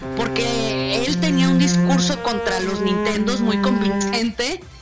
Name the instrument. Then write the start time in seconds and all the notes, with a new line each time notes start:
cello
0.00 C3
1.07 F3
2.12 A#3
2.62 G#3
3.17 G3